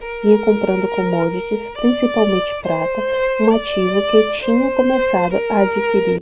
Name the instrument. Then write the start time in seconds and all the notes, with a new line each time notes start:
violin
0.00 A#4
1.74 D5
2.63 C5
3.51 D5
4.41 C5
5.29 A#4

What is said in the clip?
vinha comprando commodities, principalmente prata, um ativo que tinha começado a adquirir